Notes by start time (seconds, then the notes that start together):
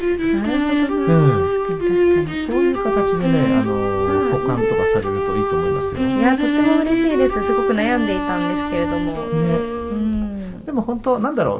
0.00 F4
0.19 E4
0.45 D4
0.88 G4
1.80 F4
2.26 D#4
2.51 F4
2.74 G4
3.20 C4
3.63 G4
4.56 A4
5.03 G4
5.95 C4
6.37 D4
6.87 E4
7.10 F#4
7.29 G4
7.77 D4
9.15 A#3